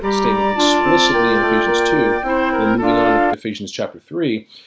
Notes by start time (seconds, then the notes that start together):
0.00 G3 G4 D5 A#5
0.55 D4 F4 A5
0.83 C4
1.12 A#3 G5
1.40 A3
1.65 A#3
2.22 C4 E4 C5
2.52 A#4
2.77 D4 F4 A4 F5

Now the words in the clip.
statement explicitly in Ephesians two, then moving on to Ephesians chapter three,